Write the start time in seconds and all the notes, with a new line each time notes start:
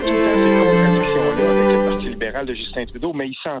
0.00 A3 E4 A4 C5
0.34 G3
0.65 F3 D4
1.03 D3
1.34 G3 G4 B4